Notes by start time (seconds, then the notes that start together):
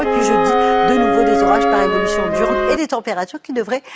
0.00 C4 G#4 D#5 G#5
0.47 F#5
0.94 C#4 F5
1.38 C#5
1.86 G#3 D#5
2.30 F#4 C5